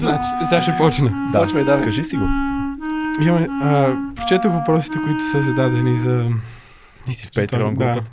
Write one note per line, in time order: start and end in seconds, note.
0.00 1.03 B3
1.08 1.39 C#4
1.39 2.08 D#4
2.08 2.77 C#4
2.77 3.43 D#4
3.43 4.12 C#4
4.16 4.85 A#3
4.85 6.23 D#4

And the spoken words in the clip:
Значи, сега ще почна. Да, Почвай, давай. кажи си го. Имаме, а, прочетох въпросите, които са зададени за... Ти си в Patreon Да, групата.